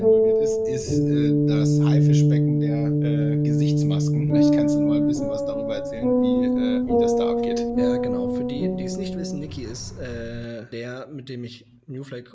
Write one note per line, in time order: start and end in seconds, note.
0.00 0.86 A3
0.88 4.29 D3
4.29 5.15 D4
5.17 6.02 C#4
6.02 6.87 B3
6.89 7.74 A#3
7.74 8.59 B3
8.59 9.44 F#3